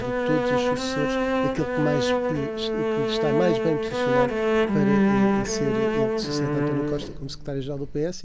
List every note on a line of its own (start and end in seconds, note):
0.00 0.77 B3
0.77 1.55 C4
1.58 2.35 B3
2.35 3.91 A3
3.91 4.29 B3
4.29 4.68 A3
4.68 5.45 G3
5.46 6.23 A3
6.23 7.01 D3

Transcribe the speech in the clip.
de todos os sucessores aquele que, mais, eh, que está mais bem posicionado para eh, ser ele que sucede a António Costa como secretário-geral do PS